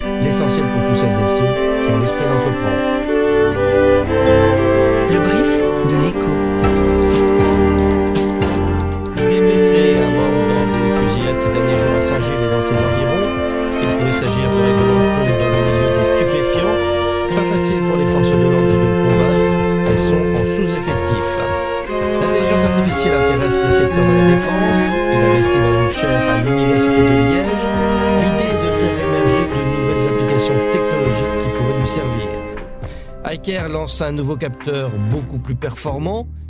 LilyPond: <<
  \new Staff \with { instrumentName = "violin" } { \time 4/4 \tempo 4 = 59 d''2. a'8 b'8 | c''4 a'4 g'2~ | g'4 a'4 ais'4 c''4 | d''4. dis''16 f''16 dis''2 |
d''4 c''2.~ | c''8 cis''4 dis''4 f''8 fis''8 gis''8~ | gis''4. g''8 f''4 dis''4~ | dis''8 cis''8 c''2. | }
  \new Staff \with { instrumentName = "violin" } { \time 4/4 g'2. fis'8 g'8 | a'8 g'4 fis'8 d'2~ | d'4 a'4. g'8 f'4~ | f'2 ais'4 c''4~ |
c''8 ais'4 a'2~ a'8~ | a'8 ais'4 c''4 cis''4.~ | cis''8 c''8 cis''8 dis''8 gis'4 ais'4 | gis'8 g'8 gis'2. | }
  \new Staff \with { instrumentName = "viola" } { \time 4/4 b4. c'8 d'2 | e'4 d'8. c'16 ais2~ | ais4 d'2 c'4 | ais4 c'4 g'4 f'4~ |
f'1~ | f'4. fis'4 gis'8 fis'8 f'8 | dis'8 f'4 dis'8 cis'4 ais4 | dis'1 | }
  \new Staff \with { instrumentName = "cello" } { \time 4/4 g4. a8 b8 c'8 d'4 | c'8 a8 d'8 d8 g2~ | g4 fis4 g4 a4 | ais4 a4 g4 a4 |
ais4 f2.~ | f8 ais4 gis8 fis8 cis'4 f8 | fis8 gis8 ais8 c'8 cis'4 g4 | dis4 gis2. | }
>>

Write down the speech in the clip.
l'essentiel pour tous celles et ceux qui ont l'esprit d'entreprendre. Le brief de l'écho. Des blessés un mort dans des fusillades ces derniers jours à Saint-Gilles et dans ses environs. Il pourrait s'agir de règlements de compte dans le milieu des stupéfiants. Pas facile pour les forces de l'ordre de le combattre. Elles sont en sous-effectif. L'intelligence artificielle intéresse le secteur de la défense. Il investit dans une chaire à l'Université de Liège. L'idée est de faire émerger de nouvelles applications technologiques qui pourraient lui servir. iCare lance un nouveau capteur beaucoup plus performant.